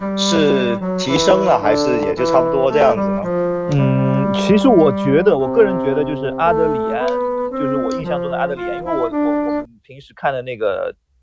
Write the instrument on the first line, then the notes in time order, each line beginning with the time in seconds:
bassoon
0.00 G3
0.80 F#3
1.06 E3
1.60 D3
2.16 E3
2.68 A3
2.94 G3
3.22 F3
3.76 G3
5.38 C3
6.44 A3
6.97 B3
7.50 C4
8.03 F3
8.55 F4
8.85 E4
9.10 D4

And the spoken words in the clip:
是提升了还是也就差不多这样子呢？嗯，其实我觉得，我个人觉得就是阿德里安，就是我印象中的阿德里安，因为我我我们平时看的那个。